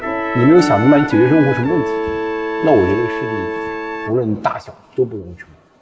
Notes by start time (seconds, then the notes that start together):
0.00 C#4 E4 A4 E5
0.54 D4 F#5
1.09 B3 B4 G#5
1.64 A3 E4 C#5 A5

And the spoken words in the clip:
你没有想明白你解决用户什么问题，那我觉得这个事情不论大小都不容易成。